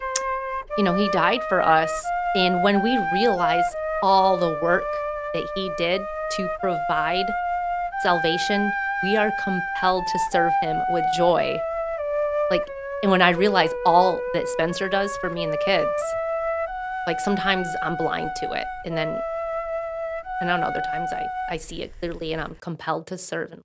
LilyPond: \new Staff \with { instrumentName = "flute" } { \time 4/4 \tempo 4 = 89 c''4 d''4 dis''4 f''4 | g''4 f''8 dis''8 d''2~ | d''8. dis''4 f''2 g''16~ | g''2~ g''8. a''8 g''8 fis''16~ |
fis''8. e''4 d''4 cis''4 b'16~ | b'4.~ b'16 cis''4 d''4 e''16~ | e''8. fis''2.~ fis''16 | e''2 fis''2 | }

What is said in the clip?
you know he died for us and when we realize all the work that he did to provide salvation we are compelled to serve him with joy like and when i realize all that spencer does for me and the kids Like sometimes I'm blind to it, and then, and on other times I I see it clearly, and I'm compelled to serve and